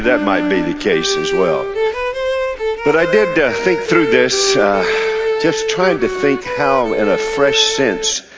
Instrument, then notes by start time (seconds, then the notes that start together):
violin
0.02 D4
0.89 G4
1.74 A4
1.92 B4
2.13 C5
2.58 A4
2.76 A#4
2.97 C5
3.45 A#4
3.86 A4
4.30 G4
4.72 A4
5.79 G4
5.99 F#4
6.43 B4
6.83 A4